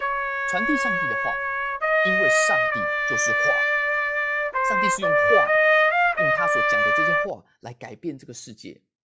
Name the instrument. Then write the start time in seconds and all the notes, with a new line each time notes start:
trumpet
0.00 C#5
1.81 D#5
2.71 D5
4.53 C5
5.01 D5
5.46 D#5
5.91 F5
6.16 D#5
6.36 D5